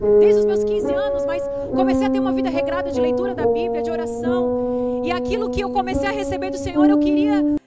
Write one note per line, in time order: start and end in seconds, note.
0.00 0.83 G#3
0.83 1.67 C#4
1.71 2.52 C4
2.52 2.94 C#4
2.94 3.36 B3
3.39 4.23 A#3
4.23 5.91 B3
5.91 6.73 C#4
6.73 7.57 D4